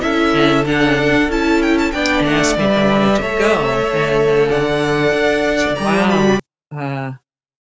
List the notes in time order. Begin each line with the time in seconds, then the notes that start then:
0.00 C#4 E4 A4 E5
0.65 D4 F#5
1.28 C#4 E4 A5
1.62 G5
1.78 A5
1.91 B3 D4 D5 G5
2.25 A3 F#5
2.58 G3 B4 E5
3.20 A3 A4 C#5
4.48 D3 D5 F#5
5.12 D4
5.75 G3 G4 A#5
6.08 F#4 B5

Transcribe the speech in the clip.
And um, and asked me if I wanted to go. And uh, I said, "Wow, uh,